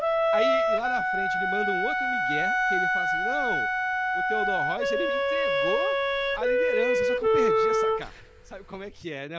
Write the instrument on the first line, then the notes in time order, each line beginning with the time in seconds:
clarinet
0.00 E5
0.81 F#5
4.78 C#5
6.40 B4
7.21 A4